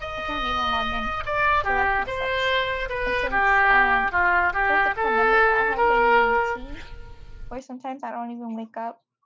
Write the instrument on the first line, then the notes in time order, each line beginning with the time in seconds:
oboe
0.00 D#5
1.26 D5
1.64 G4
2.06 C5
2.89 B4
3.30 G4
4.11 F4
4.53 G4
4.96 A4
5.76 A#4